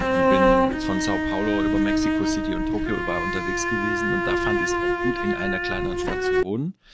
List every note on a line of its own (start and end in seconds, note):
0.00 0.71 C4
0.71 2.86 D#4
2.86 6.07 F4
6.10 6.43 F#4